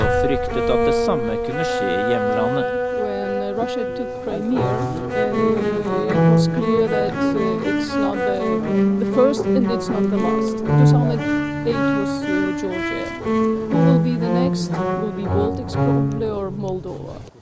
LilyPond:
\new Staff \with { instrumentName = "double bass" } { \time 4/4 \tempo 4 = 118 b4 ais2 b4~ | b1~ | b4 b,4 b8 a8 gis8 fis8 | e4 a8 b8 cis'8 a8 d'8 cis'8 |
b8 a8 g4 a8 g8 fis8 g8 | a4 d4 d'4 cis'4 | d'4 e'4 a4 e4 | f4 fis4 fis,4 cis4 | }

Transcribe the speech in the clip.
og fryktet at det samme kunne skje i hjemlandet. Crimea, uh, the 2008 was uh, Georgia. Who will be the next? Will be Baltics probably or Moldova?